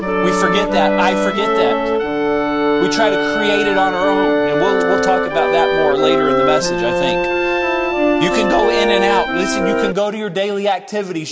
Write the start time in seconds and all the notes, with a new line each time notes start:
0.00 F#3 D4 A4 D5
0.68 G3 B4 E5
1.34 A3 C#4 A4
1.99 D3 D4 F#5
3.98 D4 A4 D5
4.64 C4
5.29 B3 G4 G5
5.95 C4 C5 E5
6.60 F3 F4 A5
7.28 F4
7.61 E4
7.91 D4 D5
8.28 C4
8.60 A#3 G5
9.24 C4 E4 C5
9.60 A#4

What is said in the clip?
We forget that. I forget that. We try to create it on our own. And we'll, we'll talk about that more later in the message, I think. You can go in and out. Listen, you can go to your daily activities.